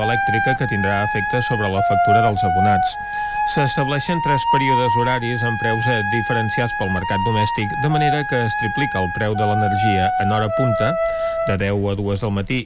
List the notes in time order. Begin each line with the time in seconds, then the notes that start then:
0.00 G5
0.58 G#5
1.74 F5
2.32 F#5
2.91 G#5
4.05 A#5
5.19 G#5
7.01 A#5
7.59 G#5
7.88 F#5
8.14 G#5
9.32 F#5
10.45 E5